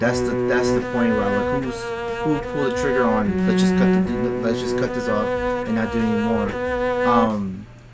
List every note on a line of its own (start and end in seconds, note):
0.00 0.81 B2
0.81 1.62 B3
1.63 2.43 A#3
2.43 3.24 B3
3.27 4.05 F#3
4.05 4.86 B2
4.86 5.66 B3
5.66 6.47 A#3
6.52 7.27 B3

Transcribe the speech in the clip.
That's the that's the point where I'm like, who's who pulled the trigger on? Let's just cut the let's just cut this off and not do any more. Um,